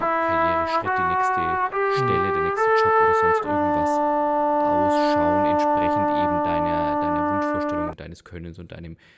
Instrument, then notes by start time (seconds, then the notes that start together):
trombone
0.00 E4
0.85 F#4
1.72 G4
2.56 A4
3.42 D4